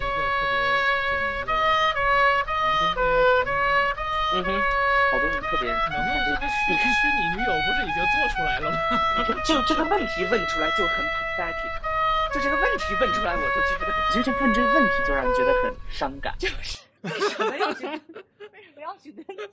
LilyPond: \new Staff \with { instrumentName = "oboe" } { \time 4/4 \tempo 4 = 122 cis''2. dis''4 | cis''4 dis''4 b'4 cis''4 | dis''4 cis''2 dis''8 e''8 | fis''4 gis''2 fis''4 |
gis''4 fis''8 e''4. dis''4 | e''1 | dis''4 cis''4 dis''4 cis''4 | dis''4 cis''2 b'4 | }